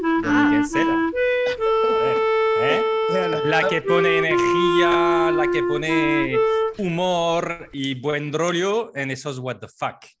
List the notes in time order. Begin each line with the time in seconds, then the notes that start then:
0.00 E4
0.23 D4
0.69 E4
1.12 B4
1.58 A4
3.84 G4
4.27 F4
5.84 E4
6.29 A4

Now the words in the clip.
de Ah. Miguel Seda. Joder, ¿eh? La que pone energía, la que pone humor y buen rollo en esos what the fuck.